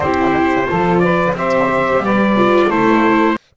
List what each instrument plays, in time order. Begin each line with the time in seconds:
0.00 double bass C4, viola E4, saxophone G4, trumpet C5
0.65 viola F4, saxophone A4
0.71 double bass F3
0.98 saxophone B4, trumpet D5
1.33 double bass C4, viola G4, saxophone C5, trumpet E5
1.99 double bass G3, saxophone B4, trumpet D5
2.36 viola F4
2.67 double bass A3, viola E4, saxophone A4, trumpet C5